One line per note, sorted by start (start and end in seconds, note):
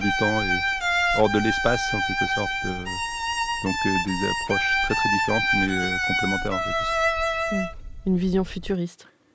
0.00 0.80 G5
0.80 1.21 F5
1.24 2.85 G5
2.85 3.66 A#5
3.66 4.06 A5
4.07 4.47 A#5
4.49 4.89 G5
4.89 5.29 A5
5.29 5.68 G5
5.68 6.49 F#5
6.50 7.73 E5